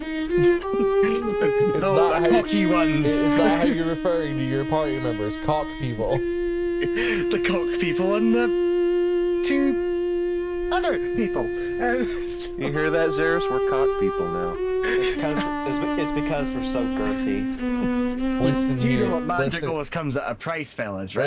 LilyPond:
\new Staff \with { instrumentName = "viola" } { \time 4/4 \tempo 4 = 99 dis'8 f'8 g'4 gis'4 g'8 f'8 | dis'4 d'4 dis'2~ | dis'2 f'2~ | f'1~ |
f'1~ | f'4 g'2. | fis'4 d'2 c'4~ | c'4 b4 c'4 b4 | }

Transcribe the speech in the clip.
no, that the how you- cocky ones. Is that how you're referring to your party members? Cock people. the cock people and the two other people. Um, so- You hear that, Zeros? We're cock people now. It's because it's, it's because we're so girthy. Listen Do you here. know what magic listen, always comes at a price, fellas, right?